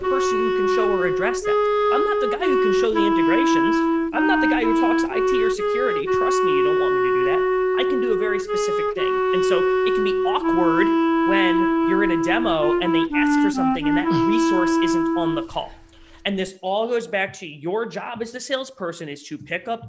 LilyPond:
\new Staff \with { instrumentName = "clarinet" } { \time 4/4 \tempo 4 = 124 fis'2. gis'4~ | gis'4 fis'4 e'2~ | e'8 dis'4 e'4 fis'4 gis'8~ | gis'8 fis'2.~ fis'8~ |
fis'4. gis'4 fis'4.~ | fis'4. e'2~ e'8~ | e'2 f'8 e'8 d'4 | c'8 d'8 e'2. | }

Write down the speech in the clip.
person who can show or address that. I'm not the guy who can show the integrations. I'm not the guy who talks IT or security. Trust me, you don't want me to do that. I can do a very specific thing. And so it can be awkward when you're in a demo and they ask for something and that mm. resource isn't on the call. And this all goes back to your job as the salesperson is to pick up